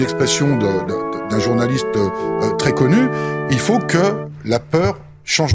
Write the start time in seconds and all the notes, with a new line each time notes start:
0.00 E3 E4 G#4 B4
0.46 D4 F#4
0.85 A3 C#4 E4 C#5
1.30 G3 B3
1.71 F#3 A3 A4
2.16 E3 G4
2.57 D3 F#4 D5